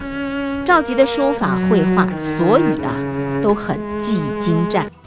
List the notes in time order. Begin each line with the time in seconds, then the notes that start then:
0.00 C#4
0.74 A#3
1.40 F#3
2.11 D#3
2.78 C#3
3.51 G#3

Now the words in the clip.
赵佶的书法绘画，所以啊，都很技艺精湛。